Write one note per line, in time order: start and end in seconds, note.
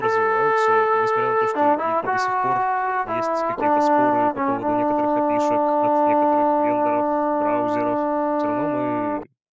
0.01 1.55 A4
1.55 1.78 D4
1.78 2.03 E4
2.06 3.07 F#4
3.07 3.58 E4
3.59 4.34 D4
4.34 4.60 C#4
4.60 9.22 D4